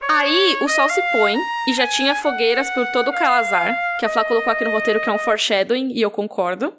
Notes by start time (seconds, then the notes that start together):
0.01 C#5
0.67 D#5
0.89 F5
1.34 A#5
1.78 G#5
2.23 F#5
3.11 F5
4.04 D#5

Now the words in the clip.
Aí o sol se põe e já tinha fogueiras por todo o Calazar, que a Flá colocou aqui no roteiro que é um foreshadowing, e eu concordo.